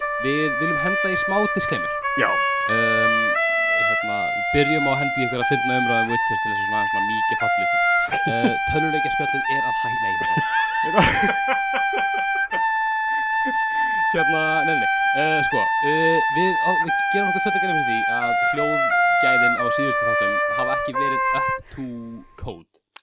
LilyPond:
\new Staff \with { instrumentName = "trumpet" } { \time 4/4 \tempo 4 = 89 d''2. cis''4 | d''4 e''4 f''2 | g''4 a''2 f''4 | g''2 a''2~ |
a''8 g''2 a''4.~ | a''4 g''2 a''4~ | a''4 g''2 f''8 e''8 | f''4 d''2 c''4 | }